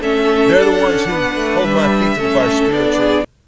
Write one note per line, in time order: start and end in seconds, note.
0.00 0.53 A3
0.00 0.56 C#4
0.00 1.08 A4
0.00 0.56 E5
0.53 0.79 D4
0.53 2.18 D4
0.53 1.63 F#5
0.79 1.06 C#4
1.08 1.35 B3
1.08 2.16 B4
1.35 1.62 A3
1.62 2.16 G3
1.62 2.71 E5
2.16 2.70 A3
2.16 2.69 C#4
2.16 2.97 A4
2.69 3.25 B3
2.69 3.24 D4
2.69 3.25 D5
2.97 3.24 G#4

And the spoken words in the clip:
They're the ones who hold my feet to the fire spiritually.